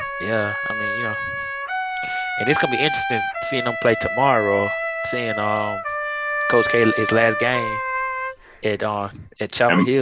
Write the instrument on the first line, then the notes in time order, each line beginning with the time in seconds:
trumpet
0.00 C#5
1.67 F#5
2.50 G5
3.34 E5
5.84 D5
7.53 C5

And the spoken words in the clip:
yeah. I mean, you know, and it's gonna be interesting seeing them play tomorrow. Seeing um Coach K his last game at um at Chapel Hill.